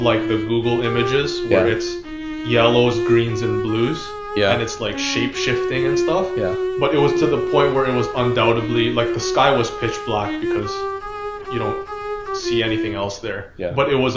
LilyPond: \new Staff \with { instrumentName = "viola" } { \time 4/4 \tempo 4 = 147 e'4. f'8 g'4 f'4~ | f'4 dis'2 f'4 | fis'4 gis'2. | cis'4 fis'4 f'4 fis'4~ |
fis'4 f'4 fis'4 gis'4 | fis'8 f'8 dis'4 f'8 fis'8 gis'4~ | gis'4 dis'8 f'8 g'4 gis'4 | g'4 gis'4 g'8 f'8 e'4 | }